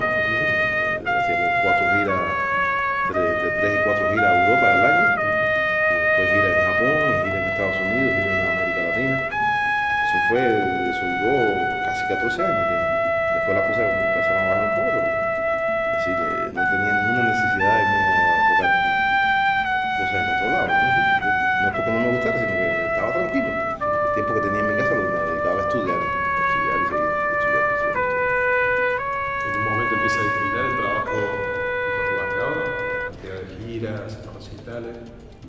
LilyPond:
\new Staff \with { instrumentName = "trumpet" } { \time 4/4 \tempo 4 = 58 dis''4 f''4 cis''4 dis''4 | f''4 dis''2 e''4~ | e''4 gis''4 fis''2 | e''1 |
fis''4 a''4 g''4 fis''4 | g''8 fis''8 e''2 d''4~ | d''4 cis''4 d''4 b'4 | cis''2 b'2 | }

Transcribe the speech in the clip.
Eh, Hacíamos cuatro giras, tres- de tres y cuatro giras a Europa al año. Y después gira en Japón, y gira en Estados Unidos, gira en la América Latina. Eso fue, eso duró casi 14 años, ¿entiendes? Después las cosas empezaron a bajar un poco, pero es decir, eh, no tenía ninguna necesidad de irme a tocar cosas en otro lado. ¿no? ¿Entiendes? No es porque no me gustara, sino que estaba tranquilo. El tiempo que tenía en mi casa lo me dedicaba a estudiar, a estudiar y seguir estudiando, estudiando, estudiando. En un momento empieza a declinar el trabajo junto a Rubalcaba, la cantidad de giras, recitales.